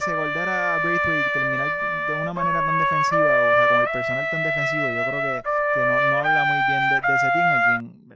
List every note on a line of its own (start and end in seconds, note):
0.00 2.32 D5
2.36 3.11 C#5
3.11 3.86 D5
3.86 5.42 E5
5.44 6.22 D5
6.23 7.01 G5
7.02 7.80 F5